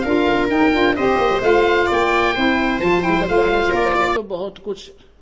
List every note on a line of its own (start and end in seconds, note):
0.00 0.50 D4
0.00 0.48 F4
0.00 0.96 A#4
0.00 0.46 F5
0.48 0.71 D#4
0.48 0.73 D#4
0.48 0.95 G5
0.72 0.97 D4
0.72 0.95 F4
0.95 1.17 C4
0.95 1.41 G4
0.95 1.86 C5
0.95 1.41 D#5
1.17 1.40 A#3
1.41 1.88 A3
1.41 2.33 F4
1.41 1.89 F5
1.86 2.36 A#3
1.86 2.32 D5
1.92 2.80 G5
2.34 2.82 C4
2.34 2.80 E4
2.34 3.69 C5
2.80 3.28 F3
2.80 3.01 F4
2.80 3.02 A5
3.01 3.24 E4
3.01 3.25 G5
3.25 3.72 A3
3.25 4.16 F4
3.25 3.74 F5
3.69 4.16 A#3
3.69 3.92 A#4
3.69 4.16 D5
3.95 4.16 D5